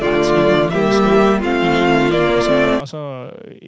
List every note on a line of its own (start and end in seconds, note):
0.00 0.71 D3
0.00 0.70 A3
0.00 0.71 F4
0.00 0.69 D5
0.69 1.42 G3
0.69 1.43 A#3
0.69 1.40 G4
0.69 1.39 E5
1.40 2.12 A3
1.40 2.10 C4
1.40 2.79 F4
1.40 2.11 F5
2.10 2.45 A#3
2.10 2.80 D5
2.45 2.80 A3
2.45 2.80 C4